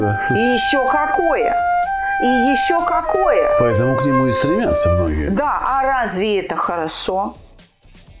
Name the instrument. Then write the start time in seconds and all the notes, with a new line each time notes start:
flute
0.00 G5
1.39 F5
1.85 G5
2.78 F5
3.03 D#5
3.24 D5
3.70 C5
4.63 D5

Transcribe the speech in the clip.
Да. И еще какое? И еще какое? Поэтому к нему и стремятся многие. Да, а разве это хорошо?